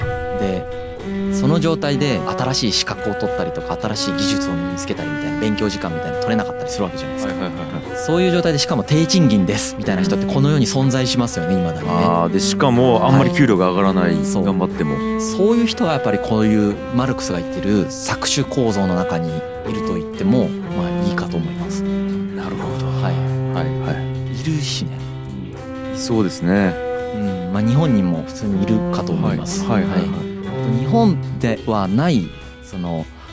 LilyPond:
\new Staff \with { instrumentName = "double bass" } { \time 4/4 \tempo 4 = 61 b4 g4 fis4 b4 | cis'4 d'4 b4 c'4 | b4 c'4 g4 c'8 b8 | a8 g8 f4 g4 a4 |
b4 c'2 b4 | a8 g8 f4 g4 c4~ | c2 c'4 b4 | c'4 f4 g4 c4 | }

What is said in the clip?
うん。でその状態で新しい資格を取ったりとか新しい技術を身につけたりみたいな勉強時間みたいなの取れなかったりするわけじゃないですか、はいはいはいはい。そういう状態でしかも低賃金ですみたいな人ってこの世に存在しますよね未だに。ねああでしかもあんまり給料が上がらない、そう頑張っても。そういう人がやっぱりこういうマルクスが言ってる搾取構造の中にいると言ってもまあいいかと思います。なるほど。はい。はいはい。いるしね。いそうですね。うん。まあ日本にも普通にいるかと思います。はいはいはい、はいあと日本ではないその